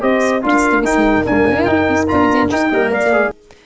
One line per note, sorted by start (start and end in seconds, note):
0.00 0.43 C4
0.00 0.41 G4
0.00 0.42 C5
0.00 0.43 D#5
0.42 0.83 D4
0.42 0.83 F4
0.42 2.69 A#4
0.42 0.84 F5
0.83 1.24 D#4
0.83 1.25 D#4
0.83 1.25 G5
1.25 1.65 A#3
1.25 1.66 D4
1.25 1.64 G#5
1.64 2.06 D#4
1.64 2.09 D#4
1.64 2.05 G5
2.07 2.51 D4
2.07 2.48 F4
2.07 2.48 A#5
2.50 2.71 D#4
2.50 2.92 G5
2.69 2.90 G3
2.69 3.12 A#4
2.69 2.89 D#5
2.90 3.31 A#3
2.90 3.31 D5
2.90 3.31 F5
3.12 3.31 G#4